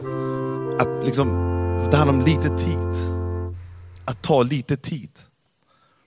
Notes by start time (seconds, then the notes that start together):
0.00 C3 C4 E4 G4
0.60 A#3
1.17 F2 A3 C4 F4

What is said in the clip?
att liksom, det handlar om lite tid. Att ta lite tid.